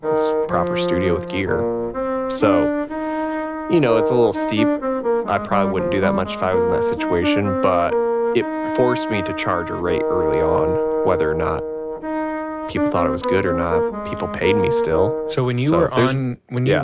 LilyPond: \new Staff \with { instrumentName = "bassoon" } { \time 4/4 \tempo 4 = 125 dis4 f2 ais,4 | c'4 d'4 dis'2 | dis4 dis'8 d'8 c'8 ais8 gis8 g8 | f8 g8 gis8 ais4 dis'8 d'8 c'8~ |
c'8 ais4 dis'2~ dis'8~ | dis'8 dis2.~ dis8~ | dis4 dis'4. d'8 c'8 b8 | c'8 ais8 gis4 ais4 dis4 | }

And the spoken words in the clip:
It's proper studio with gear. So, you know, it's a little steep. I probably wouldn't do that much if I was in that situation, but it forced me to charge a rate early on, whether or not people thought it was good or not. People paid me still. So when you so were on, when you yeah.